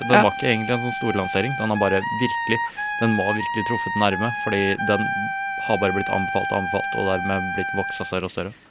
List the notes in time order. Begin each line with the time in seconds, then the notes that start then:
0.00 G5
1.73 G#5
2.01 A#5
2.75 G#5
3.38 A#5
4.09 G#5
4.77 G5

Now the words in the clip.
Den Ja. var ikke egentlig en sånn storlansering. Den har bare virkelig Den må ha virkelig truffet nærme, fordi den har bare blitt anbefalt og anbefalt, og dermed blitt voksa større og større.